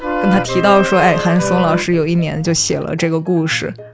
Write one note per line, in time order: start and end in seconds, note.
0.00 0.47 D4
0.00 0.45 F4
0.00 0.45 B4
0.00 0.44 F5
0.44 0.91 C4
0.44 0.90 G4
0.44 1.37 C5
0.44 0.89 D#5
0.91 1.37 F3
0.91 1.38 G#4
0.91 1.85 D5
1.37 1.85 G3
1.37 1.61 G4
1.37 1.82 B4
1.62 1.85 F4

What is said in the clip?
跟他提到说，哎，韩松老师有一年就写了这个故事，